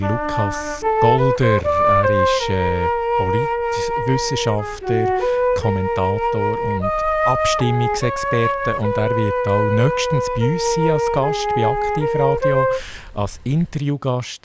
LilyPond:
\new Staff \with { instrumentName = "flute" } { \time 4/4 \tempo 4 = 150 d'2 a'4 b'8 c''8 | d''4 c''4 ais'2~ | ais'2.~ ais'8 gis'8 | fis'4 b'4 ais'2~ |
ais'4 dis''2 gis'4 | cis''2 b'2~ | b'2 ais'2 | gis'2 ais'4 c''4 | }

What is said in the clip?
Lukas Golder. Er ist äh, Politwissenschaftler, Kommentator und Abstimmungsexperte und er wird auch nächstens bei uns sein als Gast bei Aktivradio, als Interviewgast.